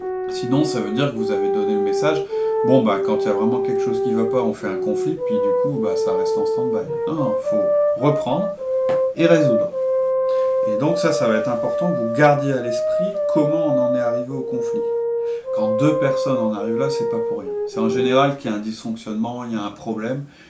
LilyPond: \new Staff \with { instrumentName = "horn" } { \time 4/4 \tempo 4 = 105 fis'2 g'2 | a'4 g'2. | fis'4 b'4 a'2 | ais'8 c''8 d''4 dis''8 d''8 c''4 |
d''4 c''2 d''4~ | d''2 dis''4 d''4~ | d''4 ais'2 c''4~ | c''4 ais'4. gis'8 g'4 | }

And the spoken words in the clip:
Sinon, ça veut dire que vous avez donné le message. Bon, bah, quand il y a vraiment quelque chose qui ne va pas, on fait un conflit, puis du coup, bah, ça reste en stand-by. Non, non, il faut reprendre et résoudre. Et donc ça, ça va être important que vous gardiez à l'esprit comment on en est arrivé au conflit. Quand deux personnes en arrivent là, c'est pas pour rien. C'est en général qu'il y a un dysfonctionnement, il y a un problème